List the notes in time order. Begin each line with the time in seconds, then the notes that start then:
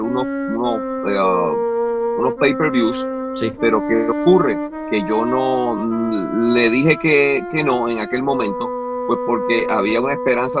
0.00 C#4
0.61 C4
1.20 A#3
2.35 C4
3.57 D4
4.70 D#4
5.89 E4
7.06 F4
8.24 B3